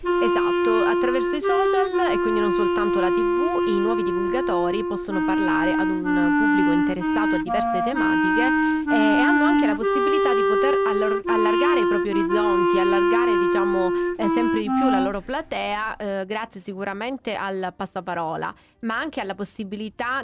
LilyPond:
\new Staff \with { instrumentName = "clarinet" } { \time 4/4 \tempo 4 = 127 f'2. g'4 | f'1~ | f'2~ f'8. dis'4~ dis'16~ | dis'8. d'2 dis'4 ais16~ |
ais8. dis'2 d'4~ d'16~ | d'8. g'2. f'16~ | f'4. e'8 f'2~ | f'2 e'4 c'4 | }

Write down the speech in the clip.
Esatto, attraverso i social e quindi non soltanto la TV, i nuovi divulgatori possono parlare ad un pubblico interessato a diverse tematiche e, e hanno anche la possibilità di poter allargare i propri orizzonti, allargare diciamo eh, sempre di più la loro platea eh, grazie sicuramente al passaparola, ma anche alla possibilità